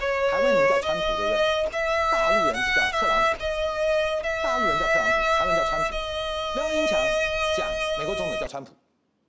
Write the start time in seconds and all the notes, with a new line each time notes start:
0.00 C#5
0.82 D#5
1.72 E5
2.53 F#5
2.92 E5
3.39 D#5
4.23 E5
5.91 D#5